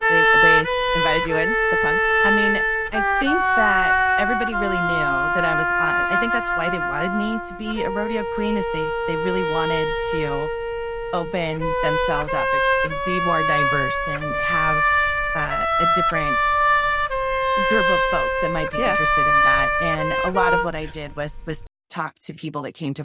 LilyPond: \new Staff \with { instrumentName = "oboe" } { \time 4/4 \tempo 4 = 93 a'4 b'4 a'2~ | a'8 g'8 fis'2 f'4~ | f'1 | ais'1~ |
ais'2 b'4 c''4 | cis''2 d''2 | e''4 d''4. c''4.~ | c''4 d''2 c''8 ais'8 | }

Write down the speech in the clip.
They they invited you in, the punks? I mean, I think that everybody really knew that I was. Uh, I think that's why they wanted me to be a rodeo queen, is they they really wanted to open themselves up and- be more diverse and have uh, a different group of folks that might be Yeah. interested in that. And a lot of what I did was was talk to people that came to